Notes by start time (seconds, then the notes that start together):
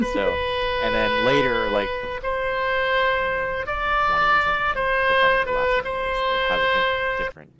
0.01 B4
2.23 C5
3.66 D5
4.75 C5
5.45 B4
5.84 C5